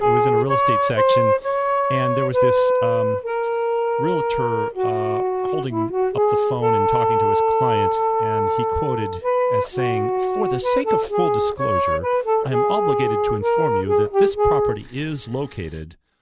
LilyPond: \new Staff \with { instrumentName = "saxophone" } { \time 4/4 \tempo 4 = 130 gis'4 cis''4 c''4 cis''4~ | cis''4 b'2 ais'4~ | ais'2~ ais'16 fis'4.~ fis'16~ | fis'16 e'8 fis'8 gis'4 a'4.~ a'16~ |
a'1 | b'4 fis'2 b'8 a'8 | gis'4 cis''4 b'8 a'8 gis'4~ | gis'4 ais'4 gis'8 g'8 gis'4 | }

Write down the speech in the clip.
it was in a real estate section, and there was this um, realtor uh, holding up the phone and talking to his client, and he quoted as saying, "For the sake of full disclosure, I am obligated to inform you that this property is located."